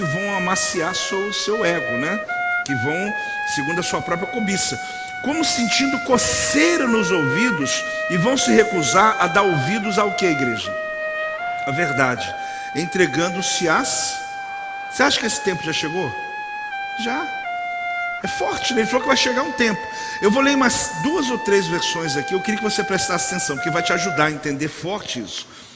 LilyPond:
\new Staff \with { instrumentName = "trumpet" } { \time 4/4 \tempo 4 = 79 dis''4 cis''4 dis''4 f''8 fis''8 | gis''4 fis''2 f''4 | dis''4 ais'4 dis''4 f''4 | g''4 f''4 dis''4 f''4 |
g''1 | gis''2 g''4 f''4 | g''4 a''2.~ | a''4 g''2 f''4 | }